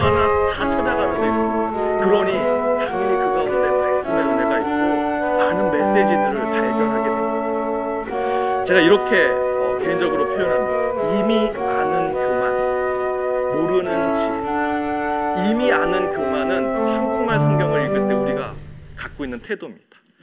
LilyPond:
<<
  \new Staff \with { instrumentName = "flute" } { \time 4/4 \tempo 4 = 104 dis''4 cis''2 dis''4 | e''4 fis''4 d''4 e''4 | fis''2 g''4 e''4~ | e''2 fis''4 dis''4~ |
dis''4 cis''4 dis''4 e''4 | fis''4 dis''2. | e''4 fis''2 d''4 | e''2 d''2 | }
  \new Staff \with { instrumentName = "saxophone" } { \time 4/4 c''4 gis'4 a'2 | b'4 cis''4 b'4 a'4~ | a'4 b'2 a'4~ | a'2 cis''4 b'4~ |
b'4 cis''4 b'2 | cis''4 b'2. | a'2. g'4~ | g'4 a'2 g'4 | }
  \new Staff \with { instrumentName = "horn" } { \time 4/4 gis'4 e'2 fis'4 | b4 fis'2 e'4 | d'2. cis'4~ | cis'2 fis'2~ |
fis'2. gis'4 | fis'1 | e'4 d'2. | c'2 a4 b4 | }
  \new Staff \with { instrumentName = "double bass" } { \time 4/4 gis4 cis'8 b8 a4 gis8 fis8 | gis4 ais4 b4 cis'4 | d'4 b4 g4 a4~ | a2 ais4 b4~ |
b4 ais4 b8 ais8 gis4 | ais4 b2. | cis'4 d'2 b4 | c'4 a4 d4 g4 | }
>>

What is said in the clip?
하나 다 찾아가면서 읽습니다. 그러니 당연히 그 가운데 말씀의 은혜가 있고 많은 메시지들을 발견하게 됩니다. 제가 이렇게 어, 개인적으로 표현합니다. 이미 아는 교만, 모르는 지혜. 이미 아는 교만은 한국말 성경을 읽을 때 우리가 갖고 있는 태도입니다.